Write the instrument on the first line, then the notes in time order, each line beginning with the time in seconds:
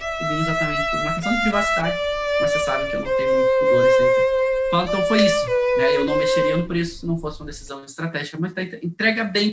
violin
0.00 E5
1.22 F5
1.52 E5
1.83 D5
3.05 C5
4.86 D5
5.47 B4
6.06 C5